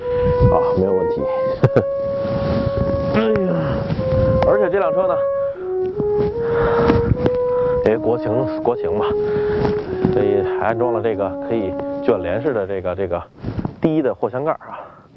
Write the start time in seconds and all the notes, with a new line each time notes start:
0.00 B4
0.79 A#4
1.17 C5
1.58 C#5
3.96 C5
4.74 C#5
5.55 F#4
5.92 G#4
6.31 A#4
7.13 B4
7.88 D#4
8.71 G#4
9.85 F#4
10.69 F4
11.03 C#4